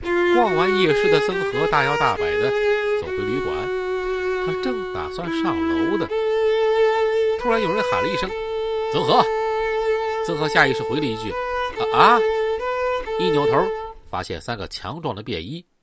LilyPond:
\new Staff \with { instrumentName = "violin" } { \time 4/4 \tempo 4 = 138 f'4 fis'4 gis'4 g'8 gis'8 | ais'4 gis'2 fis'4~ | fis'1 | e'2 a'2~ |
a'4 b'2 a'4~ | a'1~ | a'2 b'4 a'4~ | a'4 b'4 a'2 | }